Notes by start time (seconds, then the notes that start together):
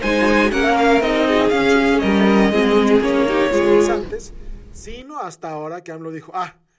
0.00 G#3 D#4 C5 G#5
0.51 A#3 C#4 A#4 F#5
0.77 F5
1.00 C4 D#4 D#5
1.27 G#4
1.49 C#4 F5
1.99 G3 A#4 D#5
2.50 G#3 C4 G#4
3.00 A#3 C#4 C#5
3.26 D#4 G4
3.50 G#3 F4 G#4